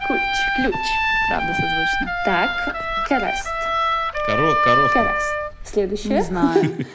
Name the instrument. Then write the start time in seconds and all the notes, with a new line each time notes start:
oboe
0.00 G5
0.71 A5
1.38 G5
2.06 F5
2.73 E5
3.09 F5
3.26 G5
3.44 E5
4.13 D5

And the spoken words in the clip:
Ключ. Ключ. Правда, созвучно. Так, kereszt. коро, короста. Kereszt. Следующее. Не знаю.